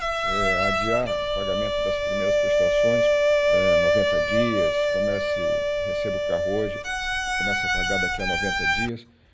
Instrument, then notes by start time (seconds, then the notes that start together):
violin
0.00 E5
1.06 D5
6.84 F#5
8.18 G5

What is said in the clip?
é adiar o pagamento das primeiras prestações é, 90 dias, comece, receba o carro hoje, começa a pagar daqui a 90 dias,